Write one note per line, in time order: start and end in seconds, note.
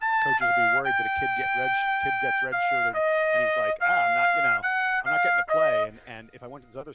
0.00 0.40 A5
0.40 0.82 F5
0.84 2.51 G5
2.51 2.93 F5
2.93 3.78 D#5
3.80 4.62 F5
4.62 5.04 F#5
5.05 5.47 F5
5.48 5.90 D#5